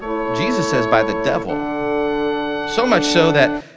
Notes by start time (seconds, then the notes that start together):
0.00 A3 E4 C#5
1.45 D3 D4 A4 F#5
2.89 D4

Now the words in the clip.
Jesus says, by the devil. So much so that